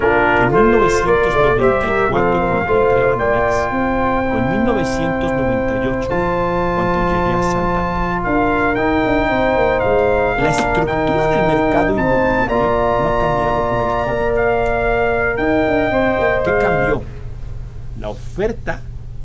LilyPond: <<
  \new Staff \with { instrumentName = "trumpet" } { \time 4/4 \tempo 4 = 113 ais'4 c''4 d''4 e''4 | f''2 g''2~ | g''2.~ g''8 a''8~ | a''2.~ a''8 f''8~ |
f''8 g''2 f''4.~ | f''8 g''2 a''4 ais''8~ | ais''2. f''4~ | f''4 g''2 f''4 | }
  \new Staff \with { instrumentName = "horn" } { \time 4/4 f'2 ais'8 d''8 c''8 ais'8 | a'8 ais'8 c''4 d''4 c''4~ | c''1~ | c''2.~ c''8 ais'8~ |
ais'4. c''2 ais'8~ | ais'2~ ais'8 c''4 d''8~ | d''1~ | d''4 dis''2. | }
  \new Staff \with { instrumentName = "trombone" } { \time 4/4 d'4 f'2 g'4 | c'4 f'2. | e'2.~ e'8 f'8~ | f'1~ |
f'8 dis'2. d'8~ | d'8 dis'2. f'8~ | f'2~ f'8 ais'4.~ | ais'2 c''2 | }
  \new Staff \with { instrumentName = "tuba" } { \time 4/4 ais4 a4 ais8 a8 g4 | f4 a4 ais4 c'4~ | c'2.~ c'8 f8~ | f2.~ f8 d'8~ |
d'8 dis'8 d'8 c'8 ais8 gis4 ais8~ | ais8 dis4 dis'8 d'8 c'4 ais8~ | ais1~ | ais4 dis'8 d'8 c'8 ais8 gis4 | }
>>